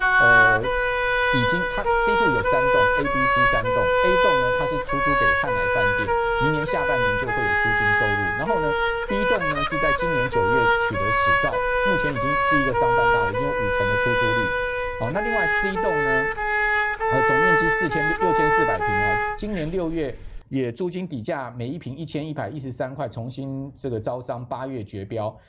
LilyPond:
\new Staff \with { instrumentName = "oboe" } { \time 4/4 \tempo 4 = 99 fis'4 b'2 ais'4 | b'4 cis''4 b'2 | cis''4 b'4 ais'4 b'4 | gis'2 ais'4 b'8 cis''16 dis''16 |
cis''8 b'8 ais'4 cis''4 b'4 | cis''4 ais'4 b'2~ | b'4 gis'4 a'4 gis'4 | a'4. gis'8 a'4 gis'4 | }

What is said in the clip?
呃。已经，它 C two 有三栋，A、B、C 三栋。A 栋呢，它是出租给汉来饭店，明年下半年就会有租金收入。然后呢，B 栋呢是在今年九月取得使照，目前已经是一个商办大楼，已经有五成的出租率。好，那另外 C 栋呢，呃，总面积四千六六千四百平啊，今年六月也租金底价每一平一千一百一十三块，重新这个招商，八月绝标。